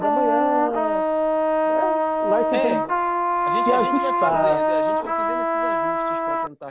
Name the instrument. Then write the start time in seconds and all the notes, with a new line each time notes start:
trombone
0.00 D4
0.74 D#4
2.89 F4
4.32 D#4
5.05 E4